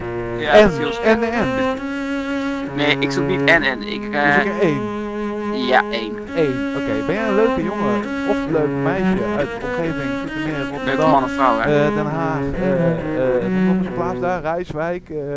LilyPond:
\new Staff \with { instrumentName = "cello" } { \time 4/4 \tempo 4 = 134 ais,4 ais2 c'4 | cis'2 cis2 | gis1~ | gis2 cis'2 |
c'4 gis4 cis'4 cis4 | fis8 gis8 ais8 b8 cis'4 dis'8 cis'8 | c'4 cis'4 gis4 cis4 | fis8 e8 dis8 b,8 fis4 b,4 | }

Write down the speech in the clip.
Ja, is En, heel slecht. en, en. Nee, ik zoek niet en en. Ik, Dus eh ik er één. ja, één. Eén. Oké, ben jij een leuke jongen of leuk meisje uit de omgeving Zoetermeer, Leuke Rotterdam, man of vrouw, hè? eh, Den Haag, eh, eh, noem nog eens een plaats daar, Rijswijk, eh,